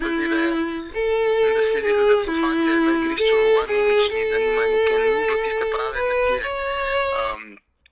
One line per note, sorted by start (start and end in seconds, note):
0.00 0.91 E4
0.93 1.82 A4
1.82 2.27 G#4
2.27 3.18 E4
3.18 3.64 A4
3.67 4.10 G#4
4.10 5.93 A4
5.94 6.40 B4
6.42 7.34 C#5